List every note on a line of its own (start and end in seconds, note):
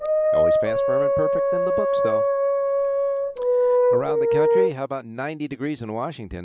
0.00 0.65 D#5
0.65 3.35 C#5
3.36 4.03 B4
4.05 4.72 A#4